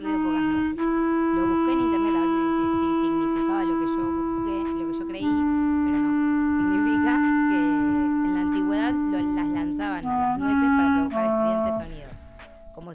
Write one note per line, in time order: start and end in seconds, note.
0.00 0.74 D#4
0.74 5.18 E4
5.18 9.99 D4
10.00 10.36 B3
10.36 11.09 C#4
11.09 11.83 A3